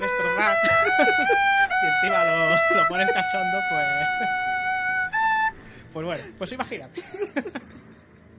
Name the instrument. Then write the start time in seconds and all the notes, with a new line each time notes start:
trumpet
0.00 B4
0.45 E5
0.85 F#5
1.25 G5
1.70 F#5
2.09 E5
2.93 F#5
5.11 A5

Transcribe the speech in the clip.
destrozar. si encima lo, lo pones cachondo, pues. Pues bueno, pues imagínate.